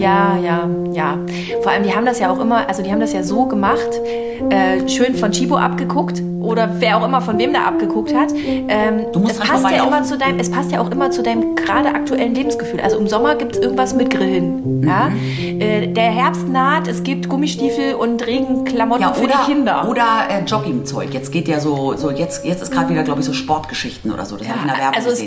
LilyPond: \new Staff \with { instrumentName = "tuba" } { \time 4/4 \tempo 4 = 82 f2 ais4 c'8 cis'8 | d'8 c'8 ais4 c'4 f4~ | f2 f'8 e'8 d'8 c'8 | ais4 c'4 f4 f'8 e'8 |
d'8 c'8 ais8 a8 ais8 g8 c'4 | c4 f2. | ais4 c'4 cis'2 | cis2 cis'4 c'4 | }